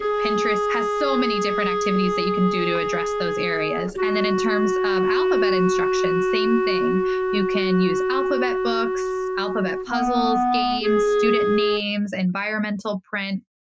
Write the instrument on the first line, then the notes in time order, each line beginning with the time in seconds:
clarinet
0.00 G#4
3.95 F#4
9.86 B3
10.81 G#4